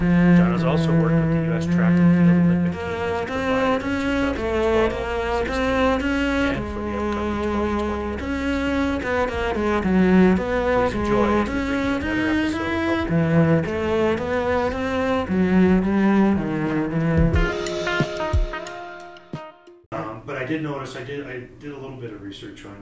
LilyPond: \new Staff \with { instrumentName = "cello" } { \time 4/4 \tempo 4 = 110 f4 e2 f4~ | f4 ais4 c'4 cis'4 | a4 ais4 c'4 cis'4 | gis2. cis'4~ |
cis'8 b8 ais8 gis8 fis4 b4 | gis4 cis'4 dis'4 e'4 | e4 a4 b4 c'4 | fis4 g4 dis4 e4 | }